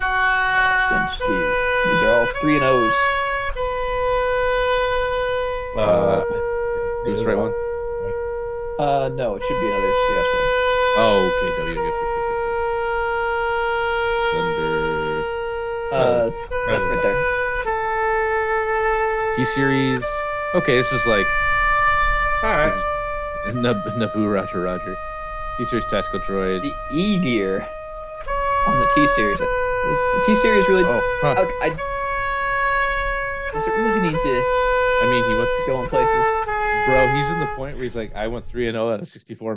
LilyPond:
\new Staff \with { instrumentName = "oboe" } { \time 4/4 \tempo 4 = 51 fis'4 b'4 cis''4 b'4~ | b'4 ais'2. | b'2 ais'2~ | ais'2 b'4 a'4~ |
a'4 d''2. | dis''1 | cis''4 b'2 cis''4~ | cis''8 a'8 b'4. a'8 gis'4 | }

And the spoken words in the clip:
Densky. These are all three and O's. Uh, Uh, yeah, Is this the right one? Right. Uh, no, it should be another CS player. Oh, okay. W. Yep, yep, yep, yep, yep. It's under Uh, Right right, the right there. T series. Okay, this is like All right. Nab- Naboo Roger Roger. T series tactical droid. The E gear on the T series. This, the T series really. oh, huh. I, I does it really need to I mean, he went, go in places? bro. He's in the point where he's like, I went three and zero at a sixty-four